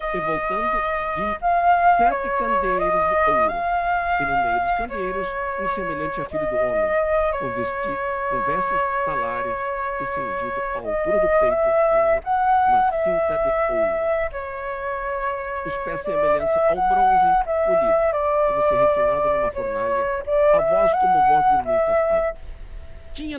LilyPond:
\new Staff \with { instrumentName = "flute" } { \time 4/4 \tempo 4 = 86 dis''2 f''4 cis''4 | dis''4 f''2 cis''4~ | cis''4 dis''4. cis''4.~ | cis''2.~ cis''8 dis''8~ |
dis''8 e''4 fis''4 e''4.~ | e''8 cis''2~ cis''8 d''8 e''8 | fis''4 e''4 d''2 | cis''4 d''8 e''8 fis''4 e''4 | }